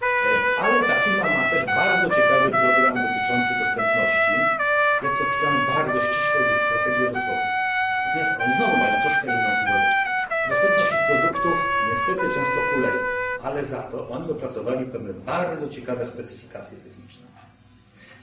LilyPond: \new Staff \with { instrumentName = "trumpet" } { \time 4/4 \tempo 4 = 143 b'4. cis''8 d''4 e''4 | fis''4 d''4 e''4 fis''4~ | fis''4 e''2 d''4 | cis''2 d''2~ |
d''4 fis''2. | g''2 fis''4 g''4 | fis''8 e''8 d''4 e''4 cis''4~ | cis''4 b'2. | }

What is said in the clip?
Ale ta firma ma też bardzo ciekawy program dotyczący dostępności. Jest to opisane bardzo ściśle w ich strategii rozwoju. Natomiast oni znowu mają troszkę inną filozofię. Dostępność ich produktów niestety często kuleje, ale za to oni opracowali pewne bardzo ciekawe specyfikacje techniczne.